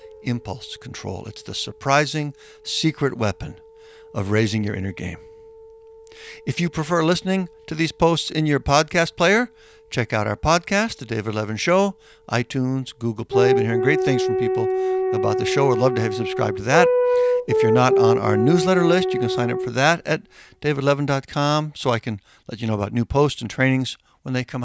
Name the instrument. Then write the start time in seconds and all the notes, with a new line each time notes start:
horn
0.00 A4
13.31 G4
13.69 F#4
16.70 B4
17.48 A4
17.87 G4
18.23 F#4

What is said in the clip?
impulse control. It's the surprising secret weapon of raising your inner game. If you prefer listening to these posts in your podcast player, check out our podcast, The David Levin Show, iTunes, Google Play. Been hearing great things from people about the show. I'd love to have you subscribe to that. If you're not on our newsletter list, you can sign up for that at davidlevin.com so I can let you know about new posts and trainings when they come